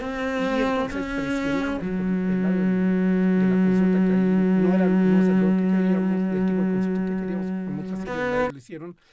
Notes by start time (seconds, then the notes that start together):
0.00 C4
0.90 C#4
1.81 F#3
8.06 B3